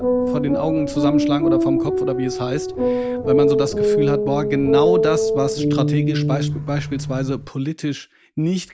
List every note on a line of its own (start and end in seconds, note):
0.00 0.46 B3
0.47 0.94 C#4
0.94 1.39 D4
1.39 1.84 E4
1.84 2.76 F#4
2.77 3.23 B3
3.24 3.70 A3
3.72 4.64 G#3
4.64 5.56 A3
5.56 6.48 D3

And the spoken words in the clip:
vor den Augen zusammenschlagen oder vom Kopf oder wie es heißt, weil man so das Gefühl hat, boah, genau das, was strategisch beisp beispielsweise politisch nicht